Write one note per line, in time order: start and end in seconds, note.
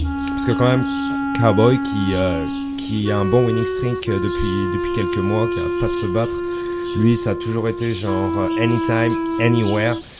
0.00 3.00 C#4
3.02 4.02 F#4
4.04 8.03 F4
8.03 10.01 E4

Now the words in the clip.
parce que quand même Cowboy qui euh, qui a un bon winning streak depuis depuis quelques mois, qui a pas de se battre, lui ça a toujours été genre anytime, anywhere,